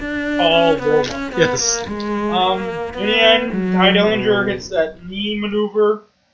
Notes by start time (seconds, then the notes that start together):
0.00 D4
0.52 C#4
0.78 B3
1.10 C#4
1.32 B3
1.59 A#3
1.87 G#3
2.41 A#3
2.93 B3
3.52 F#3
4.05 B2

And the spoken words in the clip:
Paul Roma. Yes. Um, in the end, Ty Dillinger hits that knee maneuver,